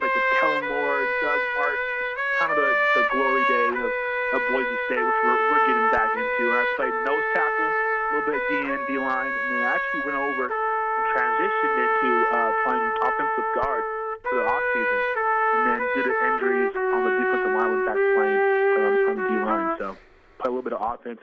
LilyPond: \new Staff \with { instrumentName = "trumpet" } { \time 4/4 \tempo 4 = 97 c''4 b'2~ b'8 cis''8 | d''4 cis''4 b'2 | a'2 b'4 a'4~ | a'4. b'8 cis''2~ |
cis''4 a'2.~ | a'2. b'4~ | b'8 a'4 b'8 a'8 g'8 fis'4~ | fis'4 g'2 fis'8 e'8 | }